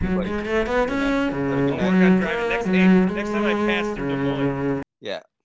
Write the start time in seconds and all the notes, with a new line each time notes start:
0.01 F#3
0.24 G#3
0.45 A3
0.66 B3
0.88 C#4
1.32 C#3
1.80 F#3
2.22 A#3
2.65 F#3
3.08 G#3
3.96 C#3